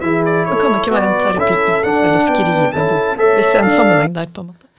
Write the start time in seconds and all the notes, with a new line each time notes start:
0.00 E3 E4 G#4 E5
0.25 D5
0.45 A3 A4 C#5
0.89 B3 F#4 B4 D5
1.34 C#4 E4 A4 E5
1.83 D4 F#5
2.26 B3 B4 G5
2.72 C#4 E4 A4 A5
3.16 A3 A4 C#5 E5
3.62 D4 D5 F5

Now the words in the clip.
Men kan det ikke være en terapi i seg selv å skrive bok, hvis det er en sammenheng der, på en måte?